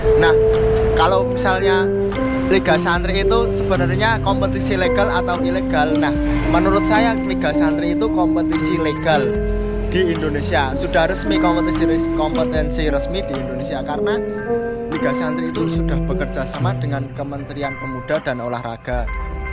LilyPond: \new Staff \with { instrumentName = "tuba" } { \time 4/4 \tempo 4 = 112 a2 b4 g4 | c'4 f4 g4 c4 | c'4 b4 c'4 d'4 | dis'4 c'4 d'4 dis'4 |
dis4 gis2. | cis'4 dis'4 e'4 b4 | cis'2 gis4 ais4 | b4 e4 fis4 b,4 | }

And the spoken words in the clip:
Nah kalau misalnya Liga Santri itu sebenarnya kompetisi legal atau ilegal? Nah menurut saya Liga Santri itu kompetisi legal di Indonesia sudah resmi kompetisi kompetensi resmi di Indonesia karena Liga Santri itu sudah bekerja sama dengan Kementerian Pemuda dan Olahraga